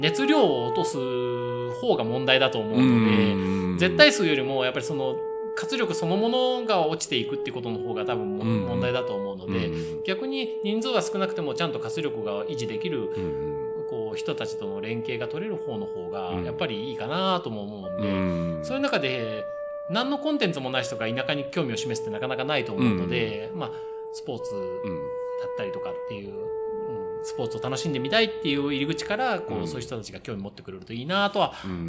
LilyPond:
\new Staff \with { instrumentName = "horn" } { \time 4/4 \tempo 4 = 64 gis'8 a'8 b'4 a'2 | gis'4 a'2~ a'8 gis'8 | fis'4 b'4 a'2~ | a'1~ |
a'2. d''4~ | d''2 cis''4 a'4~ | a'2 b'2 | a'1 | }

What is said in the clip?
熱量を落とす方が問題だと思うので、うん。絶対数よりもやっぱりその活力そのものが落ちていくっていうことの方が多分問題だと思うので、うん。逆に人数は少なくてもちゃんと活力が維持できるうん。こう人たちとの連携が取れる方の方がうん。やっぱりいいかなとも思うんで、うん。そういう中で何のコンテンツもない人が田舎に興味を示すってなかなかないと思うので、まあスポーツうんだったりとかっていう、うん、スポーツを楽しんでみたいっていう入り口からこう、うん。そういう人たちが興味持ってくれるといいなとはうん。